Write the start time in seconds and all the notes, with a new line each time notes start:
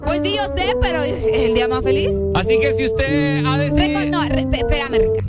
0.02 D4
0.30 C#4
0.63 B3
1.20 A3
1.82 G3
2.44 A3
3.07 D3
3.67 D4
4.29 C4
4.58 A#3
4.90 A3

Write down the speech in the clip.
Pues sí, yo sé, pero es el día más feliz. Así que si usted ha decidido... Reco- no, re- espérame, Rica.